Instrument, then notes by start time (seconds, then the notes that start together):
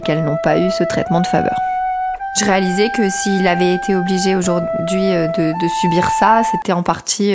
flute
0.00 E5
1.05 F#5
2.19 G5
4.41 E5
5.53 A5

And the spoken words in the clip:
qu'elles n'ont pas eu ce traitement de faveur je réalisais que s'il avait été obligé aujourd'hui euh, de, subir ça, c'était en partie